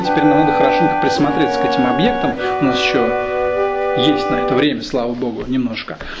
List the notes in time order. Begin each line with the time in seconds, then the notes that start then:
0.00 B3 D4 B4 G5
1.18 A#3 C#4 C#5 F#5
2.34 B3 F#4 B4 D5
3.51 G4